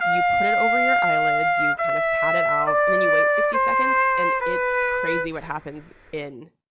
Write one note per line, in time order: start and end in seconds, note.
0.00 1.76 F5
1.78 2.66 E5
2.66 3.53 D5
3.53 4.40 C5
4.40 5.29 B4